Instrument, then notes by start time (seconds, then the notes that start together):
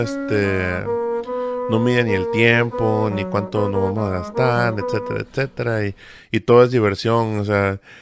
bassoon
0.00 C#4
0.40 G#3
0.84 A#3
1.24 B3
2.06 A#3
2.70 B3
3.08 F#3
3.53 B3
3.72 A#3
3.95 G#3
4.33 A#3
4.54 F#3
4.78 B3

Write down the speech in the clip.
este, no mide ni el tiempo, ni cuánto nos vamos a gastar, etcétera, etcétera, y, y todo es diversión, o sea,